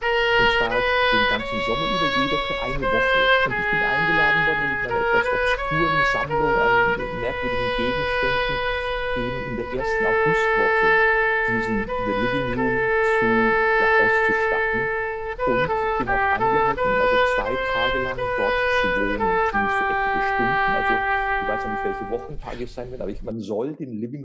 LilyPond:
\new Staff \with { instrumentName = "oboe" } { \time 4/4 \tempo 4 = 86 ais'4 b'4 cis''2 | c''4 gis'2 ais'8 b'8 | cis''4 ais'4 b'2~ | b'2 a'2~ |
a'4 b'4 a'2~ | a'2 b'8 a'8 g'8 a'8 | b'4 c''4 b'4. a'8 | g'1 | }